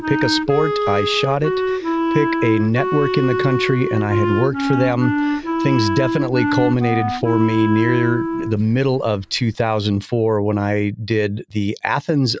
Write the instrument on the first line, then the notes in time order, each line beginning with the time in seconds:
clarinet
0.00 D#4
0.46 G#4
1.41 F#4
1.81 E4
2.73 F#4
4.07 F4
4.50 C#4
4.96 D4
5.43 E4
6.30 D4
6.76 B3
7.21 E4